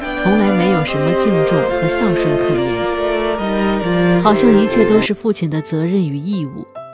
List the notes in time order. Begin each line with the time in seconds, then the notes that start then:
0.00 B3 D4 D5 G5
0.45 F5
0.86 C4 G4 C5 D#5
1.29 A#3
1.68 A3 F4 F5
2.15 D#5
2.55 A#3 A#4 D5
2.96 A3
3.37 G3 D#4 D#5
3.79 F3 F4 D5
4.24 D#3 G4 C5
4.63 C3 A4
4.70 F4
4.91 D#4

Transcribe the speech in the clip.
从来没有什么敬重和孝顺可言。好像一切都是父亲的责任与义务，